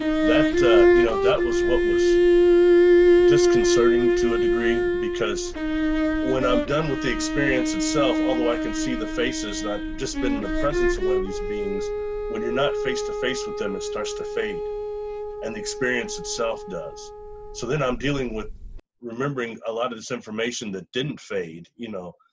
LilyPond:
\new Staff \with { instrumentName = "viola" } { \time 4/4 \tempo 4 = 108 dis'4 f'4 g'8 f'4.~ | f'1~ | f'2 dis'4. d'8 | dis'1~ |
dis'2~ dis'16 cis'8 dis'8 f'8 fis'16~ | fis'16 gis'2.~ gis'8.~ | gis'1~ | gis'1 | }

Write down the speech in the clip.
That uh, you know that was what was disconcerting to a degree because when I'm done with the experience itself, although I can see the faces and I've just been in the presence of one of these beings, when you're not face to face with them, it starts to fade, and the experience itself does. So then I'm dealing with remembering a lot of this information that didn't fade, you know,